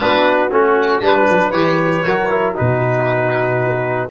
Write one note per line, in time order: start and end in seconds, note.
0.00 0.51 B3
0.00 0.49 D4
0.00 1.03 F#4
0.00 0.52 B4
0.51 1.01 A3
0.51 1.01 C#4
0.51 1.04 F#4
1.01 1.27 G3
1.01 1.52 D4
1.01 2.05 B4
1.01 1.51 B4
1.29 1.52 F#3
1.51 2.04 E3
1.51 2.04 G4
1.51 2.54 C#5
2.05 2.57 F#3
2.05 2.29 F#4
2.05 2.54 A#4
2.29 2.55 E4
2.54 4.09 B2
2.54 4.09 D#4
2.54 4.08 F#4
2.54 4.09 B4